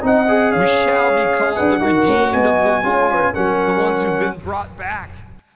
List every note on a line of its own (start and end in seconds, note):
0.00 0.52 C4
0.00 0.26 D#4
0.00 0.51 D#5
0.00 0.51 F#5
0.28 1.80 G#4
0.51 1.54 C#4
0.51 1.54 C#5
0.51 1.54 F5
1.55 1.80 D4
1.55 1.80 B4
1.55 2.32 F#5
1.80 2.06 D#4
1.80 2.82 F#4
1.80 2.32 A#4
2.07 2.32 C#4
2.32 2.83 B3
2.32 2.83 D#5
2.32 3.34 G#5
2.83 3.34 C#4
2.83 3.33 F4
2.83 3.10 C#5
3.11 3.32 B4
3.32 4.39 F#3
3.32 4.36 C#4
3.32 4.35 A#4
3.32 4.36 F#5